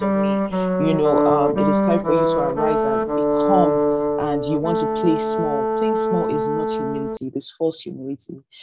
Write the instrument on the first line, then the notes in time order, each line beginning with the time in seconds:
bassoon
0.00 G3
0.50 F#3
1.02 D3
1.55 G3
2.03 E3
2.55 A3
3.07 D3
4.63 A3